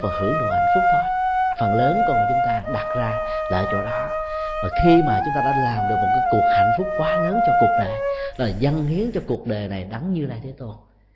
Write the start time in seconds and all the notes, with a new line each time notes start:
0.00 D#5
0.50 F5
1.02 F#5
1.56 F5
2.63 D#5
4.71 F5
4.97 F#5
5.20 G#5
5.74 F#5
6.25 F5
6.78 D#5
7.30 F5
7.83 C#5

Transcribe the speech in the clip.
và hưởng thụ hạnh phúc thôi. Phần lớn con người chúng ta đặt ra là ở chỗ đó và khi mà chúng ta đã làm được một cái cuộc hạnh phúc quá lớn cho cuộc đời là dâng hiến cho cuộc đời này đắng như lai thế tôn,